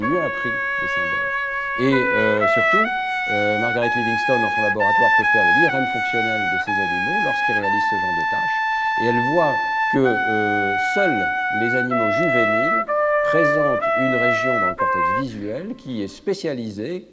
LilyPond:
\new Staff \with { instrumentName = "trumpet" } { \time 4/4 \tempo 4 = 126 cis''1 | b'4 e''4 fis''2 | gis''2 a''4 gis''4 | fis''2 gis''2 |
a''1~ | a''4 fis''2.~ | fis''4 e''2 d''4~ | d''4 e''2 c''4 | }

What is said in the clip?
mieux appris les symboles. Et euh, surtout, euh, Margaret Livingstone, dans son laboratoire, peut faire de l'IRM fonctionnel de ces animaux lorsqu'ils réalisent ce genre de tâches, et elle voit que euh, seuls les animaux juvéniles présentent une région dans le cortex visuel qui est spécialisée